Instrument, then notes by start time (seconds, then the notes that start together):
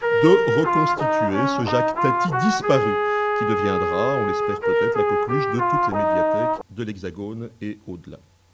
trombone
0.01 A#4
0.64 F4
0.99 D#4
1.32 C#4
1.66 D#4
1.95 F4
2.32 F#4
2.63 G#4
4.62 A#4
4.95 G#4
5.28 G4
5.59 F4
5.93 D#4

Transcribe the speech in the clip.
de reconstituer ce Jacques Tati disparu, qui deviendra, on l'espère peut-être, la coqueluche de toutes les médiathèques de l'Hexagone et au-delà.